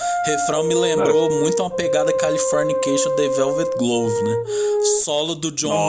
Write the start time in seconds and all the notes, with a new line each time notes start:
0.00 F5
0.55 A#4
1.70 C5
3.90 A#4
4.44 G#4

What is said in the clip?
Refrão me lembrou Nossa. muito uma pegada Californication The Velvet Glove, né. Solo do John Nossa.